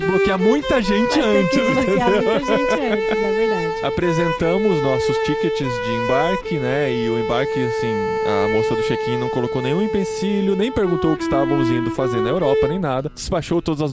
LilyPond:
\new Staff \with { instrumentName = "violin" } { \time 4/4 \tempo 4 = 150 g'4 a'8 c''8 b'4 c''4~ | c''4 b'8 a'8 b'4 a'4~ | a'2 b'4 a'4~ | a'2 b'2 |
a'1~ | a'1~ | a'2. fis'4 | e'2 fis'4 a'4 | }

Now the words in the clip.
que bloquear muita gente Vai ter antes. que desbloquear entendeu? muita gente antes, é verdade. Apresentamos nossos tickets de embarque, né? E o embarque, assim, a moça do check-in não colocou nenhum empecilho, nem perguntou o que estávamos indo fazer na Europa, nem nada. Despachou todas as